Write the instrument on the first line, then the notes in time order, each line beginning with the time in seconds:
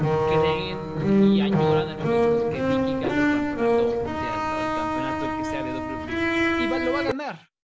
double bass
0.00 D#3
1.03 G3
1.53 D#3
2.03 A#3
2.54 C4
3.08 D4
3.56 A#3
4.05 D#4
6.07 E4